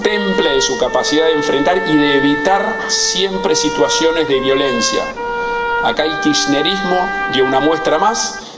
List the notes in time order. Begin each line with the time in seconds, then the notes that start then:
0.00 A#4
0.86 A4
3.31 A#4
4.32 C5
5.15 A#4
5.96 G4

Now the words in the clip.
temple, de su capacidad de enfrentar y de evitar siempre situaciones de violencia. Acá el kirchnerismo dio una muestra más